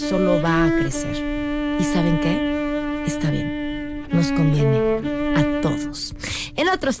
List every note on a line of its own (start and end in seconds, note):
0.00 0.43 D4
0.43 0.89 E4
0.92 4.09 D4
4.09 4.55 C#4
4.57 5.03 A3
5.03 5.95 D4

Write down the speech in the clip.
solo va a crecer. ¿Y saben qué? Está bien, nos conviene a todos. En otros